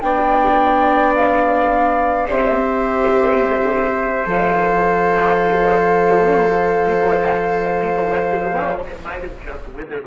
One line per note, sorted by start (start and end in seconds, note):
0.00 2.28 B3
0.00 2.26 D4
0.00 2.30 D5
0.00 1.13 G5
1.15 2.28 F5
2.26 4.25 C4
2.26 4.24 G4
2.26 8.81 C5
2.26 4.28 E5
4.24 8.78 F3
4.24 8.77 A4
4.24 8.82 F5